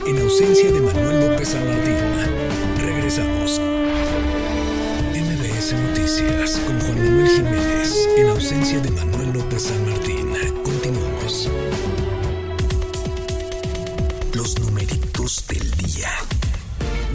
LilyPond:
\new Staff \with { instrumentName = "viola" } { \time 4/4 \tempo 4 = 127 g'2 d'4 dis'4~ | dis'4 d'2.~ | d'2.~ d'8. dis'16~ | dis'2~ dis'8. f'4 dis'16~ |
dis'8. gis'4 cis'4 fis'4~ fis'16~ | fis'1~ | fis'1~ | fis'1 | }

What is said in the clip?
en ausencia de Manuel López San. Regresamos. MBS Noticias con Juan Manuel Jiménez, en ausencia de Manuel López San Martín. Continuamos. Los numeritos del día.